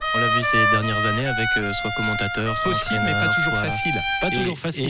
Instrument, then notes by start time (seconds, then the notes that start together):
oboe
0.01 D#5
0.42 D5
0.81 D#5
1.24 F#5
1.61 F5
2.45 D#5
2.85 F5
3.66 G5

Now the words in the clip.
On l'a vu ces dernières années avec euh, soit commentateur, soit Possible, mais pas entraîneur, toujours soit- facile. Pas Et- toujours facile.